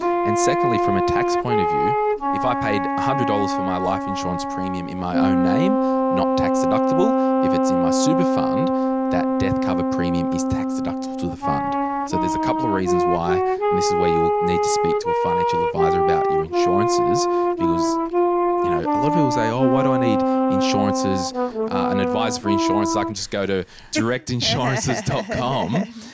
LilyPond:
\new Staff \with { instrumentName = "saxophone" } { \time 4/4 \tempo 4 = 83 f'2 gis'4 cis'4~ | cis'2. c'4~ | c'1~ | c'2.~ c'8. cis'16~ |
cis'8. dis'4 f'8 fis'8 gis'4~ gis'16~ | gis'8. ais'4 g'4 f'4~ f'16~ | f'16 e'8. f'4 d'4 c'4~ | c'4. b16 a16 b4 e'4 | }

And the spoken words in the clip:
And secondly, from a tax point of view, if I paid $100 for my life insurance premium in my own name, not tax deductible, if it's in my super fund, that death cover premium is tax deductible to the fund. So there's a couple of reasons why, and this is where you'll need to speak to a financial advisor about your insurances because you know, a lot of people say, "Oh, why do I need insurances? Uh, an advisor for insurances? I can just go to directinsurances.com